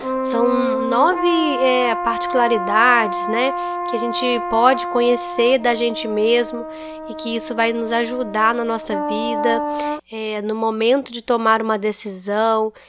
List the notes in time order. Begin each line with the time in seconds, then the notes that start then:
0.00 C4
1.12 F4
5.57 D#4
8.88 D4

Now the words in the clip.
São nove é, particularidades, né, que a gente pode conhecer da gente mesmo e que isso vai nos ajudar na nossa vida, é, no momento de tomar uma decisão,